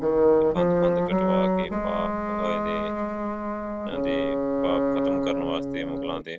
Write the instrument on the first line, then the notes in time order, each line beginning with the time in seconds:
bassoon
0.00 D#3
0.54 F3
1.10 F#3
1.70 G#3
3.91 C#3